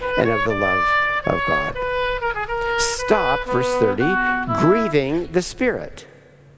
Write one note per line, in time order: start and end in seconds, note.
0.00 0.24 B4
0.24 0.48 C#5
0.48 1.23 D5
1.23 1.72 C#5
1.74 2.21 B4
2.21 2.33 A#4
2.34 2.47 G#4
2.47 2.97 A#4
2.98 3.46 B4
3.46 3.95 B3
3.99 4.46 F#4
4.46 4.96 E4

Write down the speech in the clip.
and of the love of God. Stop, verse 30, grieving the Spirit,